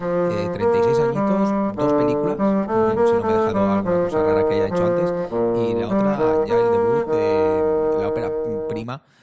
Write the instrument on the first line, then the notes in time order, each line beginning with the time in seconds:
bassoon
0.00 F3
0.59 A#3
1.13 G3
1.76 D3
2.37 G3
2.66 A3
2.95 A#3
3.21 A3
3.53 G3
3.84 F3
4.10 D#3
4.69 F3
5.29 A#2
5.89 G3
6.17 D#3
6.48 A#3
7.05 D#3